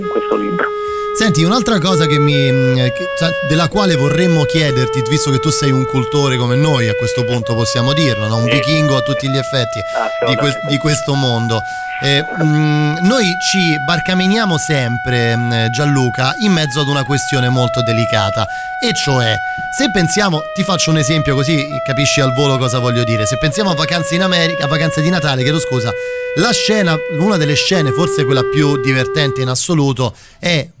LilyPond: \new Staff \with { instrumentName = "clarinet" } { \time 4/4 \tempo 4 = 65 gis'2 a'8 b'8 cis''4 | b'4 a'2 b'4 | cis''4 d''4 e''2 | fis''1~ |
fis''2 gis''8 fis''8 e''4 | fis''2 dis''4. e''8~ | e''8 dis''4 cis''2 b'8~ | b'2 g'2 | }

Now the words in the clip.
in questo libro. Senti, un'altra cosa che mi, mh, che- cioè, della quale vorremmo chiederti, visto che tu sei un cultore come noi, a questo punto possiamo dirlo, no? un Sì, vichingo a tutti gli effetti di, que- di questo mondo. Eh, mh, noi ci barcameniamo sempre, mh, Gianluca, in mezzo ad una questione molto delicata, e cioè, se pensiamo, ti faccio un esempio così capisci al volo cosa voglio dire, se pensiamo a vacanze in America, a vacanze di Natale, chiedo scusa, la scena, una delle scene, forse quella più divertente in assoluto, è